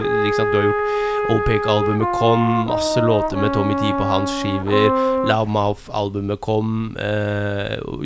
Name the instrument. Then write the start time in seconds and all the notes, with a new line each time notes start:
trombone
0.00 G#4
2.00 F4
2.66 D#4
3.32 C#4
4.70 C4